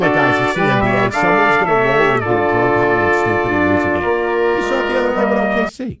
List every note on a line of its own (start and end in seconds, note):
0.00 0.55 D4
0.00 0.54 F#4
0.00 0.54 A4
0.00 0.80 D5
0.54 1.12 G3
0.54 1.10 G4
0.54 0.82 B4
0.80 1.10 C#5
0.80 1.08 E5
1.10 1.66 D3
1.10 1.94 A4
1.10 1.65 D5
1.10 1.65 F5
1.65 2.22 A3
1.65 2.20 C#5
1.65 2.20 E5
1.94 2.21 G4
2.20 3.47 D3
2.20 5.13 F4
2.20 4.01 A4
2.20 5.12 D5
3.47 4.02 D4
4.01 4.60 A#3
4.01 5.68 A#4
4.60 5.15 G#3
5.13 5.69 G3
5.13 5.68 A#3
5.13 5.69 D#5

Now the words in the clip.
like, guys, it's the NBA. Someone's going to roll in here drunk, high, and stupid and lose a game. You saw it the other night with OKC.